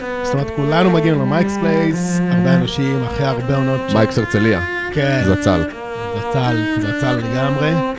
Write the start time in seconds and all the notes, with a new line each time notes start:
0.00 B3
0.38 A3
1.13 G3
1.92 F3
2.65 A#3
3.40 C4
4.17 F4
4.94 D4
5.71 A#3
6.45 D#4
6.81 D4
7.20 C4